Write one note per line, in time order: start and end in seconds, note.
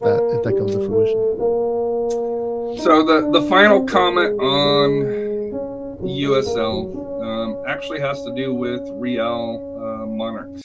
0.01 0.47 A#3
0.47 0.90 G3
0.90 1.36 A3
1.39 2.77 A#3
2.78 3.21 D#4
3.21 3.67 D4
3.67 3.90 C4
3.92 4.14 A#3
4.14 4.37 G#3
4.37 4.60 G3
4.63 5.51 G#3
5.51 5.97 C#4
6.01 6.22 F#3
6.22 6.45 G#3
6.46 6.69 A#3
6.70 6.93 F#3
6.93 10.62 C#4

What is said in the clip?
that if that comes to fruition. So the the final comment on USL um, actually has to do with Real uh, Monarchs